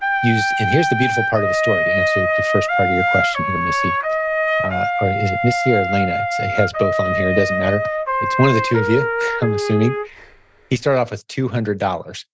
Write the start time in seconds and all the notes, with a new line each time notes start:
0.00 G5
1.35 D#5
2.68 F5
3.34 C#5
4.02 D#5
4.71 F5
6.74 D#5
8.06 C5
8.74 A#4
9.41 G#4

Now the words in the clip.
used, and here's the beautiful part of the story to answer the first part of your question here, Missy. Uh, or is it Missy or Lena? It's, it has both on here. It doesn't matter. It's one of the two of you, I'm assuming. He started off with $200.